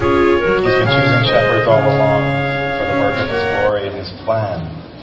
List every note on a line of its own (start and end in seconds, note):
0.00 0.42 C#4
0.00 0.43 F4
0.00 0.38 G#4
0.00 0.63 C#5
0.38 0.60 A#4
0.45 0.84 F#3
0.45 0.85 F#4
0.63 0.85 C5
0.63 0.84 D#5
0.84 1.26 C#3
0.84 3.30 G#4
0.84 1.24 C#5
0.84 1.26 F5
1.24 1.67 C5
1.24 1.68 D#5
1.32 1.71 G#3
1.71 2.87 C#3
1.71 3.69 C#5
1.71 3.30 F5
2.87 3.09 C#4
3.09 3.28 C4
3.28 3.69 A#3
3.28 3.69 A#4
3.28 3.69 F#5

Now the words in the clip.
He's been choosing shepherds all along for the work of his glory and his plan.